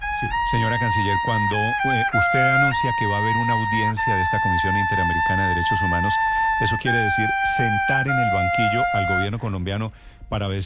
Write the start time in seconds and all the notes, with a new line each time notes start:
0.00 G#5
0.31 A#5
1.52 G#5
1.80 G5
2.12 F5
2.71 A#5
3.96 A5
6.85 G5
8.07 F5